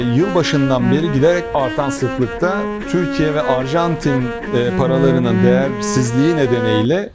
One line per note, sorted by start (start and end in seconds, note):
0.00 0.19 A#3
0.19 0.40 C4
0.40 0.79 C#4
0.79 0.99 F#3
1.00 1.18 G#3
1.18 1.59 A#3
1.60 1.80 D#4
1.80 2.00 C#4
2.01 2.21 C4
2.22 2.41 A#3
2.41 2.81 G#3
2.83 3.40 C#4
3.40 3.60 B3
3.62 4.02 A#3
4.04 4.21 B3
4.21 4.41 A#3
4.45 4.65 G#3
4.66 4.83 F#3
4.83 5.22 E3
5.22 5.62 F#3
5.66 6.06 G#3
6.06 6.44 A#3
6.44 6.85 B3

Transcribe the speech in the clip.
yıl başından beri giderek artan sıklıkta Türkiye ve Arjantin e, paralarının değersizliği nedeniyle